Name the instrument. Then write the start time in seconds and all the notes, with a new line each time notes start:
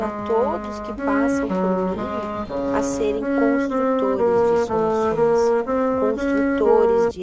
bassoon
0.00 G#3
0.96 C#4
1.48 F#3
1.96 G#3
2.47 C#3
3.20 C#4
3.69 C4
4.17 A#3
4.67 A3
5.15 A#3
5.65 C4
6.15 C#4
6.63 A#3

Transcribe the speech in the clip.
a todos que passam por mim a serem construtores de soluções, construtores de,